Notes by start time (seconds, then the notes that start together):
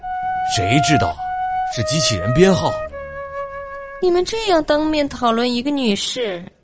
0.00 F#5
0.54 F5
1.15 F#5
1.72 D#5
2.90 C#5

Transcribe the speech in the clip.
谁知道啊？是机器人编号。”你们这样当面讨论一个女士，